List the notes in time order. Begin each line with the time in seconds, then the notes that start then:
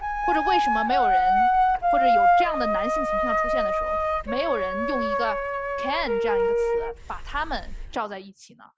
0.00 G#5
0.87 F#5
1.81 F5
2.43 D#5
4.26 C#5
6.05 A#4